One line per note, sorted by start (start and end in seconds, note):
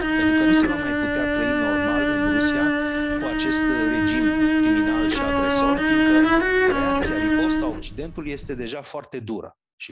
0.00 0.64 D#4
0.65 3.20 D4
3.20 5.12 D#4
5.14 5.77 C#4
5.77 6.24 D#4
6.24 6.40 E4
6.40 6.71 F#4
6.71 7.02 C#4
7.04 7.68 D#4